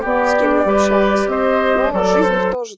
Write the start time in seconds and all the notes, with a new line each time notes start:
0.00 B3 G4 D5
0.38 D4
0.65 G3 G4 B4
1.27 C4 C5 D#5
1.91 F#3 A4 D5
2.22 C5